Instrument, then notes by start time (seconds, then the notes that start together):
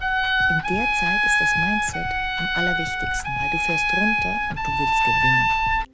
oboe
0.00 F#5
0.63 G#5
1.92 F#5
3.24 G#5
4.56 A5